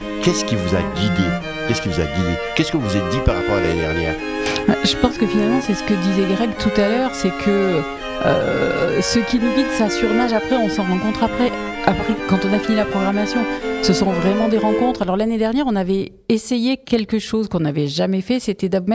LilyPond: <<
  \new Staff \with { instrumentName = "violin" } { \time 4/4 \tempo 4 = 128 dis''2 f''4 g''4 | f''2 dis''4 f''4 | g''4 gis''4 f''8 fis''8 gis''4~ | gis''2 fis''4 f''4~ |
f''4 dis''4 f''4 g''4 | gis''4 f''4 g''2 | f''2 g''4 e''8 f''8 | g''4 f''4 e''8 d''8 c''4 | }
  \new Staff \with { instrumentName = "violin" } { \time 4/4 c''2~ c''8 d''8 dis''4 | d''2 c''4 ais'4~ | ais'4 gis'2 cis''4 | dis''2 c''4 cis''4~ |
cis''4 dis''4 cis''2 | c''4 ais'2 c''4~ | c''4 ais'8 gis'8 g'2~ | g'4 a'4 b'4 a'4 | }
  \new Staff \with { instrumentName = "viola" } { \time 4/4 dis'4 gis'2 ais'4~ | ais'2 g'4 f'4 | dis'2 cis'8 dis'8 f'4 | dis'2 gis'2~ |
gis'2. ais'4 | dis'4 f'4 dis'2~ | dis'4 d'2 c'4 | d'4 c'4 b4 e'4 | }
  \new Staff \with { instrumentName = "cello" } { \time 4/4 gis4. g8 f4 dis4 | ais2 c'4 d'4 | dis'4 c'4 cis'4 cis4 | c'2 gis4 cis'4~ |
cis'4 c'4 cis'4 ais4 | c'4 d'4 dis'4 c'4 | gis4 ais4 b4 c'4 | b4 a4 gis4 a4 | }
>>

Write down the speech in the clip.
Qu'est-ce qui vous a guidé? Qu'est-ce qui vous a guidé? Qu'est-ce que vous vous êtes dit par rapport à l'année dernière? Ouais, Je pense que finalement, c'est ce que disait Greg tout à l'heure, c'est que ce qui nous guide, ça surnage après, on s'en rencontre après. Après, quand on a fini la programmation, ce sont vraiment des rencontres. Alors l'année dernière, on avait essayé quelque chose qu'on n'avait jamais fait, c'était de